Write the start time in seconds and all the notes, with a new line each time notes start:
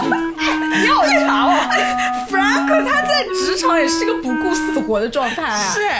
0.00 E4
0.33 D#4
1.00 C#4
1.62 B3
2.29 C#4
2.91 B3
3.25 F#4
3.58 E4
4.25 D#4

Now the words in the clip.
你好查哦，Frank 他在职场也是个不顾死活的状态啊。是，